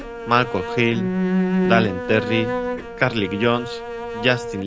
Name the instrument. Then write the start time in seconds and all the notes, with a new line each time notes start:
cello
0.00 A#3
0.94 F#3
1.85 B3
2.80 A#3